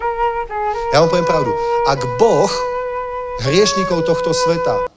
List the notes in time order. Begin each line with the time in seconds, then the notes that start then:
0.00 A#4
0.49 G#4
0.73 A#4
0.98 B4
1.44 A#4
1.95 B4
3.43 C#5
3.90 B4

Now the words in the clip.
Ja vám poviem pravdu. Ak Boh hriešníkov tohto sveta